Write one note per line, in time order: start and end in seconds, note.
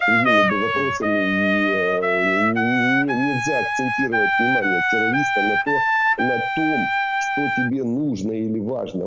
0.00 0.25 F5
0.25 0.49 D#5
0.49 1.00 C#5
1.01 2.01 D#5
2.01 2.52 E5
2.55 3.06 F#5
3.07 4.10 G#5
4.11 4.62 G5
4.62 5.13 F#5
5.13 5.64 G5
5.65 6.17 A5
6.18 7.70 G5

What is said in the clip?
другими бы вопросами. И нельзя акцентировать внимание террориста на, то, на том, что тебе нужно или важно.